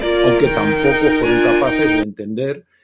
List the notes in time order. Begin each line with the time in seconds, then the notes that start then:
0.00 A#3 F4 A#4 D5
0.43 D#3 D#4 G5
0.83 D#4
1.22 D4 F4 G#5
1.63 D#4 G5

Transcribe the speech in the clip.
aunque tampoco fueron capaces de entender